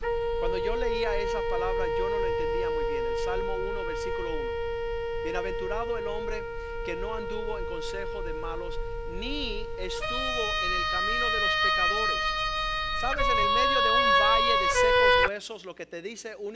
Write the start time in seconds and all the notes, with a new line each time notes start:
0.02 A#4
10.00 D#5
13.17 C#5
14.74 B4